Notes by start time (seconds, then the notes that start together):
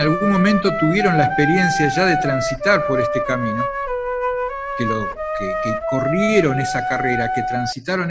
0.00 D5
0.63 E5
0.97 F#5
1.29 G5
1.93 F#5
2.24 E5
2.60 D5
3.24 C#5
3.86 B4
4.48 C#5
5.15 D#5
5.80 E5
6.46 F#5